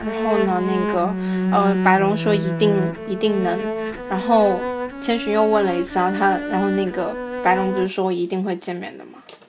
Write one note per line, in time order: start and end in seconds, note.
0.00 0.48 A3
0.48 0.97 G#3
0.98 1.96 F#3
1.96 2.95 E3
2.95 3.93 A3
3.96 4.90 B3
4.90 5.88 C#4
5.89 6.87 D4
6.89 7.86 B3